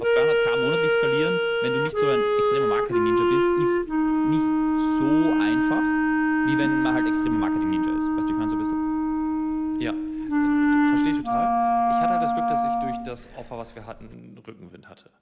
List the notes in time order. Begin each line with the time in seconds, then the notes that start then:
0.00 A#4
1.92 G#4
2.89 F4
3.85 D#4
10.28 D4
11.22 A#3